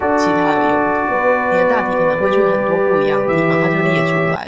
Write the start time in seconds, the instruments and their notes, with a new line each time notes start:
0.00 tuba D4, trombone F#4, horn A4, trumpet D5
1.08 tuba B3, horn B4
2.18 tuba G3, trombone G4
3.27 tuba E3, trumpet E5
3.81 horn C#5